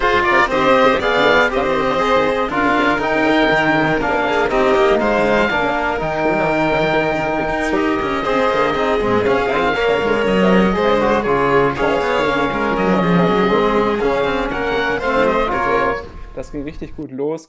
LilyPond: <<
  \new Staff \with { instrumentName = "oboe" } { \time 4/4 \tempo 4 = 120 c''8 d''8 dis''4 f''4 dis''4~ | dis''4 f''4 g''2 | f''4 dis''4 f''2 | g''2.~ g''8 dis''8~ |
dis''2~ dis''8 f''4.~ | f''8 dis''2 cis''4 f''8~ | f''4. dis''2~ dis''8 | f''4 fis''4 f''8 dis''8 cis''4 | }
  \new Staff \with { instrumentName = "violin" } { \time 4/4 gis'8 ais'8 c''4 d''4 c''4~ | c''4 ais'2.~ | ais'8 gis'8 g'4 c''4 ais'4~ | ais'1~ |
ais'8 c''4 gis'2 cis''8~ | cis''4. c''4 gis'4 cis''8~ | cis''4 ais'4 gis'2~ | gis'4 ais'4 c''4 ais'4 | }
  \new Staff \with { instrumentName = "trombone" } { \time 4/4 f'4 g'4 gis'4 g'4 | gis'4 f'4 dis'2 | d'4 dis'2 d'4 | dis'2.~ dis'8 g'8~ |
g'8 gis'4 dis'8 c'8 cis'8 f'8 ais'8~ | ais'4. gis'8 fis'8 f'4 gis'8~ | gis'8 cis'2~ cis'8 c'4 | cis'2 c'4 f'4 | }
  \new Staff \with { instrumentName = "cello" } { \time 4/4 f'4 c'4 b4 c'4~ | c'4 d'4 dis'4 dis4 | ais4 c'8 ais8 gis4 ais4 | dis2. dis'4 |
cis'8 c'8 ais8 c'8 gis8 cis'8 c'8 ais8 | gis8 fis4 gis4 cis4 cis'8 | b8 ais8 gis8 fis8 f8 fis8 gis4 | cis'8 c'8 ais4 a4 ais4 | }
>>